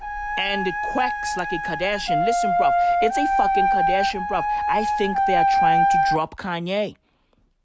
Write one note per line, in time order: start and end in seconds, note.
0.00 2.06 G#5
2.06 3.08 F5
3.08 4.12 G5
4.12 5.14 G#5
5.14 6.16 G5